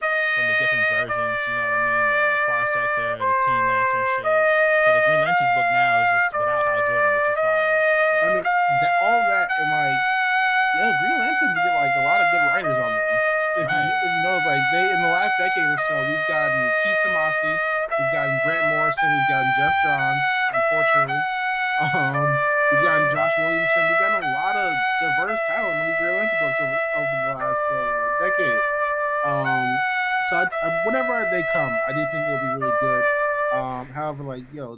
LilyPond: \new Staff \with { instrumentName = "trumpet" } { \time 4/4 \tempo 4 = 57 dis''4 d''2 c''4 | dis''4 f''4 d''4 dis''4 | f''4 fis''2 f''4 | dis''4 fis''2 dis''4~ |
dis''4 e''4 g''4 fis''8 e''8 | fis''4 d''4 e''4 fis''4 | e''2 d''2 | fis''4 e''2 d''4 | }